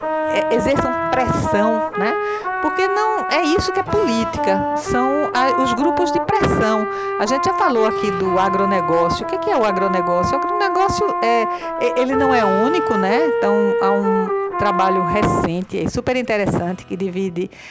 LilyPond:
\new Staff \with { instrumentName = "trombone" } { \time 4/4 \tempo 4 = 124 dis'4. e'4. dis'4 | gis'4 fis'2. | e'4 d'4 g'4 f'4 | d'4 g'2 f'4 |
g'4 f'2 e'4 | f'1 | e'4 a'2 ais'4~ | ais'4 a'8 g'8 f'2 | }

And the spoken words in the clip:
é, exerçam pressão, né? Porque não é isso que é política, são os grupos de pressão. A gente já falou aqui do agronegócio. O que é o agronegócio? O agronegócio é, ele não é único, né? Então, há um, trabalho recente, é super interessante, que divide